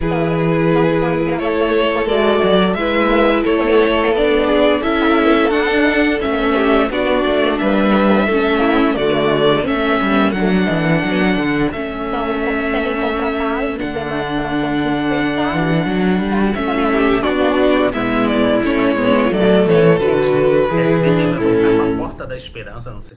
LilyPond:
<<
  \new Staff \with { instrumentName = "violin" } { \time 4/4 \tempo 4 = 87 b'2 cis''4 d''4 | e''4 cis''4 d''4 e''4 | fis''4 e''4 d''4 e''4~ | e''4 d''4 e''4 fis''4~ |
fis''4 e''2. | fis''1 | e''4 d''4 e''8 d''8 cis''4 | d''8 cis''8 b'2 a'4 | }
  \new Staff \with { instrumentName = "violin" } { \time 4/4 gis'2 a'2 | b'4 a'4. gis'8 a'4~ | a'4. g'8 fis'4 b'4 | a'8 e'8 fis'4 a'2~ |
a'1~ | a'1~ | a'8 g'8 fis'4 e'2 | a'2 gis'4 e'4 | }
  \new Staff \with { instrumentName = "viola" } { \time 4/4 e'2. fis'4 | e'2 d'4 e'4 | d'4 cis'4 d'2 | cis'4 a4 cis'4 d'4~ |
d'4 cis'2. | d'1 | cis'4 d'4 b4 cis'8 b8 | a4 fis'4 e'8 d'8 cis'4 | }
  \new Staff \with { instrumentName = "cello" } { \time 4/4 e2 a4 gis8 fis8 | gis4 a4 b4 cis'4 | d'4 a4 b8 a8 g4 | a4 d4 a8 g8 fis8 e8 |
fis8 d8 a2. | d2~ d8 e8 fis8 g8 | a4 b4 gis4 a8 gis8 | fis8 e8 d4 e4 a,4 | }
>>